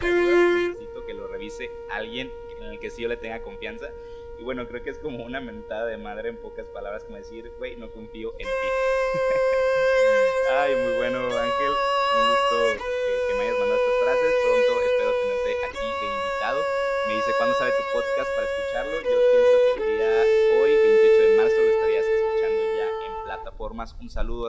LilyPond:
\new Staff \with { instrumentName = "violin" } { \time 4/4 \tempo 4 = 82 f'4 ais'2.~ | ais'1~ | ais'2.~ ais'8 c''8~ | c''2.~ c''8 cis''8~ |
cis''4. b'2~ b'8~ | b'4. cis''2~ cis''8~ | cis''2 b'4 a'4~ | a'1 | }